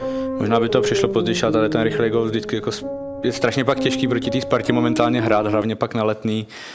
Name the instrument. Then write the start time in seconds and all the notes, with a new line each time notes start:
tuba
0.00 C4
0.48 A#3
0.67 G#3
0.93 G3
1.15 F3
1.44 D#3
1.88 G#3
2.80 C#4
3.74 C4
4.23 C#4
4.66 D#4
5.16 E4
5.38 D#4